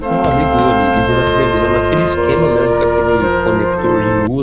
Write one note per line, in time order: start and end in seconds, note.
0.00 2.14 A3
0.00 1.08 C4
0.00 2.69 C5
0.00 1.07 F5
1.07 3.75 F4
1.07 2.15 D#5
2.15 3.19 A#3
2.15 3.22 D5
2.70 3.77 A#4
3.19 4.26 F3
3.19 4.27 C5
3.76 4.27 D#4
3.76 4.27 A4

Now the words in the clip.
falou, ó, ligou ali, ligou na televisão, naquele esquema mesmo, com aquele conector em U,